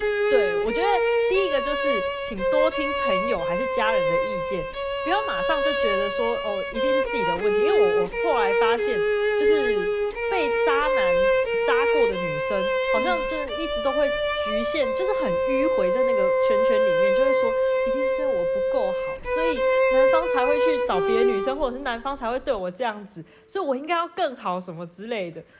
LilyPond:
\new Staff \with { instrumentName = "violin" } { \time 4/4 \tempo 4 = 89 gis'4 ais'4 cis''4. c''8 | cis''4 c''2 cis''4~ | cis''2 c''8 ais'8 gis'4 | ais'4 gis'2 ais'4 |
c''4 ais'4 c''2 | d''2 c''2~ | c''1~ | c''8 b'8 c''4 b'4 g'4 | }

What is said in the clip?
对，我觉得第一个就是，请多听朋友还是家人的意见，不要马上就觉得说哦，一定是自己的问题。因为我我后来发现，就是被渣男渣过的女生，好像就是一直都会局限，就是很迂回在那个圈圈里面，就会说一定是因为我不够好，所以男方才会去找别的女生，或者是男方才会对我这样子，所以我应该要更好什么之类的。